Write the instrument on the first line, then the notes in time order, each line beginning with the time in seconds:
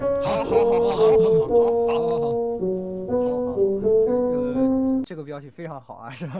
tuba
0.00 C#4
0.50 A#3
0.96 A3
1.49 A#3
2.59 F#3
3.08 B3
3.55 G3
3.82 A3
4.06 B3
4.54 C4